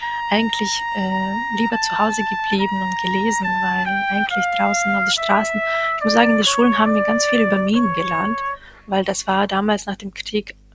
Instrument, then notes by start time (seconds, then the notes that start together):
trumpet
0.00 A#5
1.71 A5
2.58 A#5
3.43 A5
3.85 G5
4.29 F5
5.16 E5
6.00 D5
6.45 C#5
6.85 D5
7.73 C#5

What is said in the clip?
eigentlich, äh, lieber zu Hause geblieben und gelesen, weil eigentlich draußen auf die Straßen ich muss sagen, den Schulen haben wir ganz viel über Minen gelernt, weil das war damals nach dem Krieg